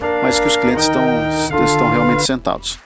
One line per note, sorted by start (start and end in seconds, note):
0.00 0.74 A#3
0.00 0.74 D4
0.00 1.51 A#4
0.00 0.76 F5
0.74 1.50 D#3
0.74 1.52 D#4
0.74 1.50 G5
1.50 2.26 D3
1.50 2.26 F4
1.50 1.89 A4
1.50 2.26 F5
1.91 2.26 B4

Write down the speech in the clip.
mas que os clientes estão, estão realmente sentados.